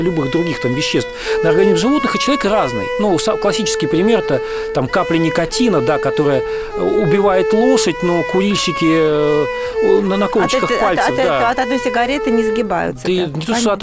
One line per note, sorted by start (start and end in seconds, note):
0.00 1.21 B4
1.25 1.83 A4
1.83 2.44 C#5
2.47 3.07 B4
3.08 4.88 A4
4.88 5.48 B4
5.50 6.70 A4
6.70 7.31 G#4
7.31 7.88 A4
7.88 8.49 B4
8.49 9.10 C#5
9.13 9.73 B4
9.73 10.03 A4
10.05 10.35 B4
10.36 10.93 C#5
10.93 11.24 B4
11.26 11.53 C#5
11.53 12.13 B4
12.14 12.74 A4